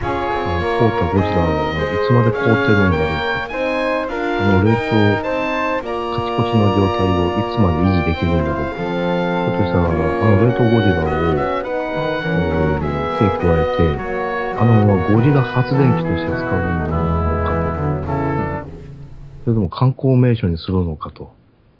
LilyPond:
<<
  \new Staff \with { instrumentName = "oboe" } { \time 4/4 \tempo 4 = 103 cis''2 dis''2 | f''4 g''4 gis''4 f''4 | g''4 a''4 ais''2~ | ais''4. g''4 f''4.~ |
f''4 cis''4 fis''4 dis''8 e''8 | fis''2 e''4 dis''4 | cis''4 dis''8 cis''8 b'4 a'8 gis'8 | fis'4 e'2 a'4 | }
  \new Staff \with { instrumentName = "flute" } { \time 4/4 gis'4 ais'4 gis'8 ais'8 c''4 | cis''2 c''4 ais'4~ | ais'4 c''4 d''2~ | d''2 c''4 a'4~ |
a'4 f'4 fis'2 | b'4 ais'4 gis'4 fis'4~ | fis'2.~ fis'8 e'8~ | e'8 dis'8 b2 e'8 d'8 | }
  \new Staff \with { instrumentName = "horn" } { \time 4/4 f'2 dis'4 gis'4~ | gis'4 ais'4 dis'4 f'4 | dis'2 f'2~ | f'2 e'4 c'4~ |
c'4 cis'2 b8 cis'8 | dis'4 cis'4 b2 | ais4 b8 ais8 b2~ | b8. a16 gis4. fis8 e4 | }
  \new Staff \with { instrumentName = "double bass" } { \time 4/4 cis'8 c'8 ais4 c'4 gis4 | cis'4 ais4 c'4 d'4 | dis'4 c'4 ais2~ | ais2 c'4 f4~ |
f4 ais2 b4~ | b8 dis8 e8 fis8 gis8 ais8 b4 | fis4 b,4 dis4 e4 | b,4 e,4 e8 d8 cis4 | }
>>